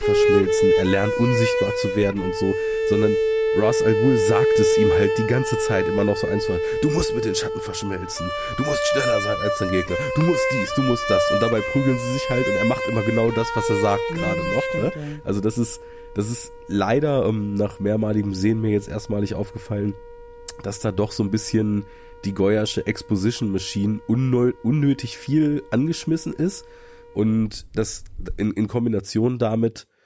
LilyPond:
\new Staff \with { instrumentName = "violin" } { \time 4/4 \tempo 4 = 70 gis'8 a'8 b'4. a'4.~ | a'1~ | a'4. d''2 c''8~ | c''8 d''4 c''2 ais'8~ |
ais'8 c''4 ais'2~ ais'8~ | ais'1~ | ais'1~ | ais'1 | }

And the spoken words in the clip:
verschmelzen, er lernt, unsichtbar zu werden und so, sondern Ross Al Ghul sagt es ihm halt die ganze Zeit immer noch so eins zu Du musst mit den Schatten verschmelzen. Du musst schneller sein als dein Gegner. Du musst dies, du musst das. Und dabei prügeln sie sich halt und er macht immer genau das, was er sagt mhm, gerade noch. Stimmt, ne? ja. Also das ist, das ist leider ähm, nach mehrmaligem Sehen mir jetzt erstmalig aufgefallen, dass da doch so ein bisschen die Goyasche Exposition Machine unnötig viel angeschmissen ist und das in, in Kombination damit